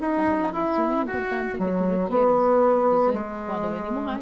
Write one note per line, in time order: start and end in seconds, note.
0.00 0.53 D#4
0.53 1.05 E4
1.06 1.58 F#4
1.58 2.09 F#3
2.09 3.12 B3
3.12 4.18 G#3